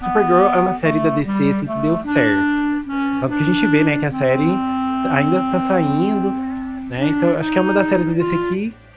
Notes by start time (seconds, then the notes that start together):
0.01 B3
0.81 A3
1.24 G3
1.65 A3
2.04 D4
2.84 C#4
3.27 D4
4.09 C4
6.97 D4
7.37 D#4
8.16 F4